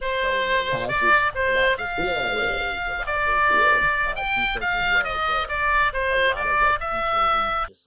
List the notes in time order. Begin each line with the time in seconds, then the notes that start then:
0.01 C5
0.88 D5
1.34 C5
1.77 F5
3.06 D5
4.15 G5
4.60 F5
5.04 D#5
5.48 D5
5.93 C5
6.35 D5
6.80 E5